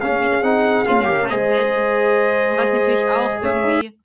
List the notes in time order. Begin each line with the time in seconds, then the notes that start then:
0.00 C#4 G#4 F5
0.42 C4 D#4 F#5
0.85 C#4 F4 F5
1.04 G4 A#4
1.29 G#3 G#4 C5 D#5
3.40 C#4 C#5 E5
3.63 D#4